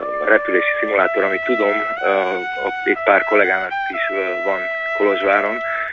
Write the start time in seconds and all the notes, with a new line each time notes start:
0.00 D5
0.98 E5
1.96 F#5
2.95 E5
3.42 F#5
3.70 G5
3.93 E5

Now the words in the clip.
repülési szimulátor, amit tudom, egy pár kollégának is van Kolozsváron,